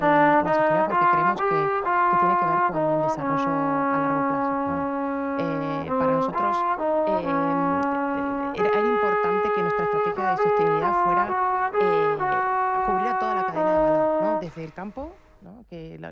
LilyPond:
\new Staff \with { instrumentName = "trombone" } { \time 4/4 \tempo 4 = 133 d'4 dis'4 f'4 g'4 | f'2 dis'4 cis'4~ | cis'1~ | cis'4 c'4 f'4 dis'4 |
cis'2. gis'4~ | gis'2~ gis'8 fis'8 gis'4 | f'4 fis'4 gis'4 fis'4~ | fis'2 dis'2 | }